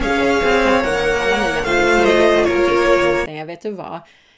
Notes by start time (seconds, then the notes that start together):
0.00 C#4 G#4 C#5 F5
0.43 C4
0.81 A#3 A#4 F#5
1.64 A3 F4 C5 F5
2.04 D#5
2.44 A#3 A#4 C#5